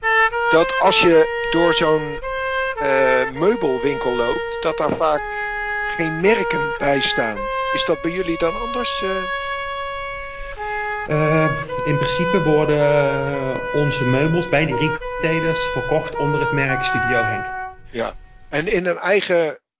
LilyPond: \new Staff \with { instrumentName = "oboe" } { \time 4/4 \tempo 4 = 108 a'8 ais'8 c''8 a'8 ais'2 | c''4 a'4 ais'2~ | ais'4~ ais'16 gis'2 ais'8.~ | ais'16 gis'4 c''4 cis''4.~ cis''16~ |
cis''2. gis'4 | cis''4 b'2 ais'4 | b'2~ b'8 ais'8 b'4~ | b'4 ais'4 fis'2 | }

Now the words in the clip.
dat als je door zo'n meubelwinkel loopt, dat daar vaak geen merken bij staan. Is dat bij jullie dan anders? Uh... In principe worden onze meubels bij die retailers verkocht onder het merk Studio Henk. Ja, en in een eigen